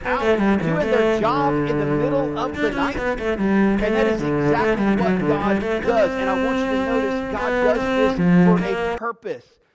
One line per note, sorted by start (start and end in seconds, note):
0.03 0.20 B3
0.20 0.38 A3
0.38 0.58 G3
0.61 0.81 E3
0.81 1.21 A3
1.21 2.54 D3
2.54 2.72 D4
2.72 2.92 C#4
2.97 3.18 B3
3.18 3.37 A3
3.37 3.78 G3
3.79 4.19 A3
4.19 4.57 D3
4.57 4.77 A3
4.77 4.98 G3
4.99 5.20 F#3
5.20 5.41 D3
5.42 5.61 G3
5.61 5.81 A3
5.83 7.36 C4
7.38 7.75 B3
7.75 8.16 C4
8.17 8.58 F3
8.59 8.98 A#3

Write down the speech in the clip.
out doing their job in the middle of the night. And that is exactly what God does. And I want you to notice God does this for a purpose.